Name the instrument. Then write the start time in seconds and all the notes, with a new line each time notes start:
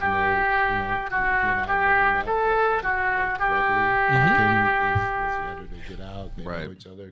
oboe
0.00 G4
1.10 F#4
1.67 G4
2.26 A4
2.83 F#4
3.39 G4